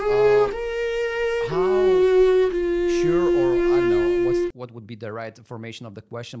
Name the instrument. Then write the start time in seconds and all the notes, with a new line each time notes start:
viola
0.00 G#4
0.51 A#4
1.50 F#4
2.50 F4